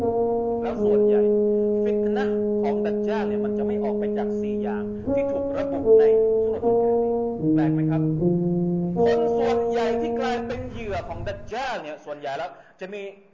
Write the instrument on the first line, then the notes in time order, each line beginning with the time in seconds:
tuba
0.00 A#3
0.76 G#3
5.06 C#4
5.83 A3
6.62 A#3
7.38 D#3
8.20 F3
8.95 A#3